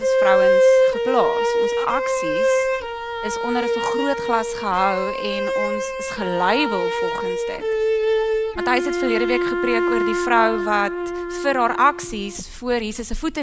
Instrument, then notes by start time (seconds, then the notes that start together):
violin
0.00 C5
0.92 A#4
1.89 C5
2.81 A#4
4.74 C5
6.16 A#4
7.59 A4
8.55 F4